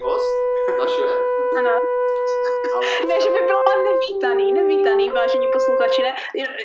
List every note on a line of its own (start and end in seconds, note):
0.00 3.05 B4
3.05 4.07 C5
4.10 5.09 G4
5.09 6.11 C5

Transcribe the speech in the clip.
host naše. Ano. Ale... Ne, že by byla nevítaný, nevítaný, vážení posluchači, ne,